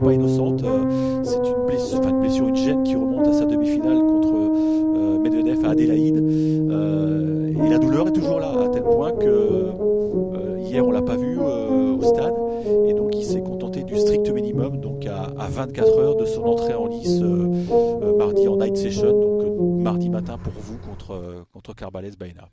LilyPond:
\new Staff \with { instrumentName = "tuba" } { \time 4/4 \tempo 4 = 95 c4 c'4 b4 c'4~ | c'4 d'4 dis'2~ | dis'4 dis2. | dis'4 cis'8 b8 ais8 gis8 fis8 gis8 |
fis4 b4 cis'8 c'8 ais4 | gis4 fis4 gis4 cis4~ | cis4 a4 ais4 f4 | ais8 gis8 g4 gis4 f4 | }